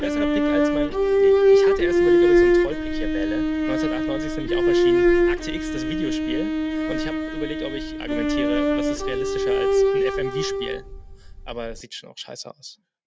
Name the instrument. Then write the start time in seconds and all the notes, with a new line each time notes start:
viola
0.00 D4
0.92 G4
1.78 F4
2.69 D#4
4.48 F4
5.39 D#4
8.07 D4
8.99 G4